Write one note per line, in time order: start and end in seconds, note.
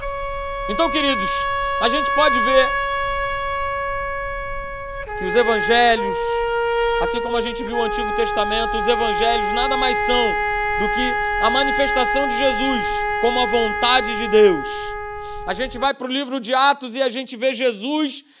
0.00 5.07 C#5
5.07 5.94 G#4
5.94 7.71 A#4
7.71 15.86 G#4